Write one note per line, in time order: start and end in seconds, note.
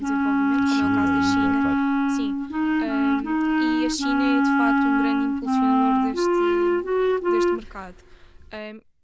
0.00 2.49 C#4
2.49 2.85 D#4
2.85 3.21 C#4
3.22 3.94 D#4
3.98 5.42 C#4
5.42 6.13 C4
6.13 6.82 F4
6.82 7.19 F#4
7.21 7.57 F4